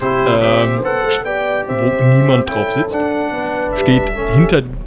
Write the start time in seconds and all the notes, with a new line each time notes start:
0.00 C3 E4 G4 C5
0.39 C4 G4 C5 E5
0.82 B3 A4 F#5
1.04 A3
1.23 B3 G4 D5 G5
1.66 C4 C5 E5
2.45 C#4 E4 A4 G5
2.91 D4 F#5
3.31 B3 B4
3.71 G3 E5
4.12 A3 C#4 A4
4.36 G4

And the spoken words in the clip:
ähm, wo niemand drauf sitzt, steht hinter